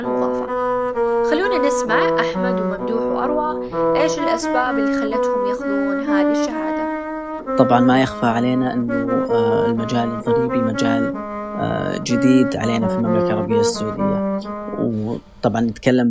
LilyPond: \new Staff \with { instrumentName = "bassoon" } { \time 4/4 \tempo 4 = 129 b,4 b4 ais4 b4 | e4 fis4 b,2 | e4 e'8 dis'8 cis'4 b4 | cis'4 d'4 dis'2 |
c'4 gis2 cis'8 c'8 | ais4 gis4 ais8 c'8 cis'4 | gis2 cis'4 gis8 fis8 | f4 ais8 gis8 g4 gis4 | }